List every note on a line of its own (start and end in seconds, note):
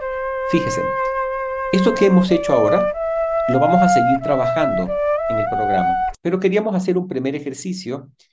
0.00 2.26 C5
2.28 2.92 D5
2.93 3.53 E5
3.53 4.18 F5
4.20 4.84 E5
4.87 5.17 D5
5.17 5.46 E5
5.46 6.11 F#5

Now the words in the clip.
Fíjese, esto que hemos hecho ahora lo vamos a seguir trabajando en el programa, pero queríamos hacer un primer ejercicio